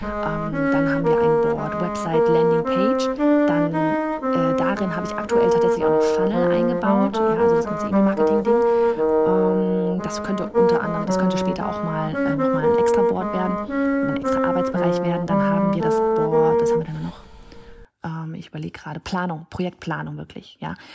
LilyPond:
\new Staff \with { instrumentName = "bassoon" } { \time 4/4 \tempo 4 = 114 gis4 cis'4 ais4 gis4 | ais4 c'4 d'4 dis'4 | c'4 gis4 ais4 dis4 | f4 g8 a8 ais8 gis8 g8 dis8 |
ais4 dis2 gis4 | ais8 gis8 fis4 gis4 cis'8 c'8 | ais4 gis4 cis'4 c'4 | f4 g4 a4 ais4 | }